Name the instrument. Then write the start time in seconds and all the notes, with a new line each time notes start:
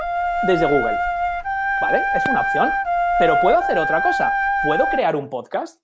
flute
0.00 F5
1.43 G5
2.84 F5
3.59 G5